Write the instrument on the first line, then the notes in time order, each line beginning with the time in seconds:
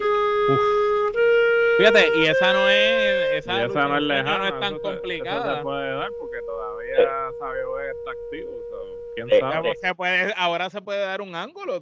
clarinet
0.00 G#4
1.13 A#4
2.29 C5
3.40 A#4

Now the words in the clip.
Uf Fíjate, y esa no es, esa, esa no es lejana, no es tan eso complicada. Se, eso se puede dar porque todavía Sabio está activo. So, ¿Quién sabe? Se puede, ahora se puede dar un ángulo.